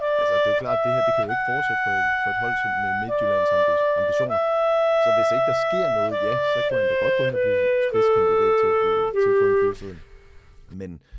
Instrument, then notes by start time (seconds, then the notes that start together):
clarinet
0.00 D5
0.65 E5
1.27 F#5
3.08 D5
4.28 E5
6.10 D5
6.70 C5
7.32 B4
7.92 A4
9.13 G4